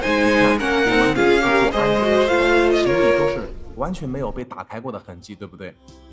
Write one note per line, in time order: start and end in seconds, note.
0.00 0.60 G#3
0.00 0.59 D#4
0.00 0.56 C5
0.00 0.58 G#5
0.58 0.88 A#3
0.58 0.86 C#4
0.58 1.14 A#4
0.58 1.15 F#5
0.86 1.16 C4
0.86 1.14 D#4
1.15 1.72 C#4
1.15 1.40 F4
1.15 1.43 G#4
1.15 1.71 F5
1.40 1.68 G4
1.40 1.70 A#4
1.70 2.27 G#3
1.70 2.00 G#4
1.70 2.82 C5
1.70 2.27 D#5
2.01 2.28 F#4
2.27 2.83 A3
2.27 3.40 F4
2.27 2.69 F5
2.71 2.85 D#5
2.83 3.39 A#3
2.83 3.41 A#4
2.83 3.41 C#5